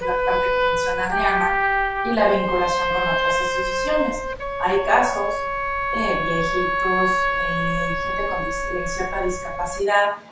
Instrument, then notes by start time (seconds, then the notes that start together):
oboe
0.00 B4
1.10 G4
2.17 C5
4.38 C#5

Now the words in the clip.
es la parte que menciona Adriana, y la vinculación con otras asociaciones. Hay casos, eh, viejitos, eh, gente con dis- eh, cierta discapacidad,